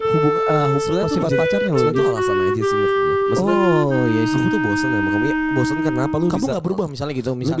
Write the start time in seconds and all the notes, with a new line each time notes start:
0.00 A4
1.28 B4
1.72 A4
1.93 G4
2.14 F#4
2.58 G4
3.43 F4
3.87 D#4